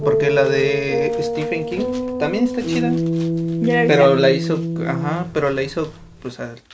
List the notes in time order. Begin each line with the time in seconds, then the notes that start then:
0.00 A3
0.89 A#3
1.76 B3
2.63 E3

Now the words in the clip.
Porque la de Stephen King también está chida. ¿Ya la? Pero la hizo, ajá, pero la hizo pues a